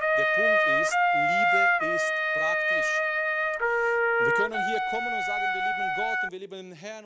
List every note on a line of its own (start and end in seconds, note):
0.00 0.90 D#5
0.91 1.80 F5
1.80 3.59 D#5
3.60 4.49 A#4
4.53 6.29 F#5